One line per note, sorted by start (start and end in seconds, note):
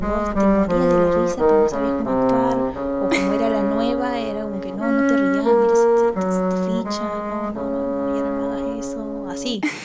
0.01 0.34 G#3
0.34 0.67 G3
0.67 1.35 F3
1.38 1.70 D#3
1.70 2.03 C#3
2.03 2.71 C3
2.73 4.78 C#3
4.79 5.44 C#4
5.44 6.12 A#3
6.14 6.82 F#3
6.84 7.52 G#3
7.53 9.55 C#3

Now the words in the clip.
vos te morías de la risa pero no sabías cómo actuar o como era la nueva era como que no no te rías mira si te, te, te ficha no no no no y ahora no hagas eso así